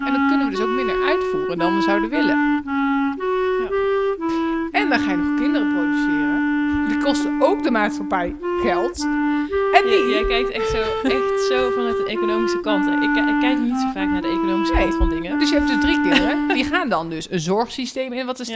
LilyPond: \new Staff \with { instrumentName = "clarinet" } { \time 4/4 \tempo 4 = 114 cis'4 fis'2 e'4 | d'4 cis'4 fis'4 g'4 | e'4 d'2.~ | d'1 |
f'4 d'4 g'2 | a'4 g'2 f'4 | d'2 c'8 d'8 e'4~ | e'4 d'2. | }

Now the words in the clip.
En dan kunnen we dus ook minder uitvoeren dan we zouden willen. Ja. En dan ga je nog kinderen produceren. Die kosten ook de maatschappij geld. En die... Jij, jij kijkt echt zo, echt zo vanuit een economische kant. Ik, ik kijk niet zo vaak naar de economische Nee. kant van dingen. Dus je hebt dus drie kinderen. Die gaan dan dus een zorgsysteem in wat de Ja.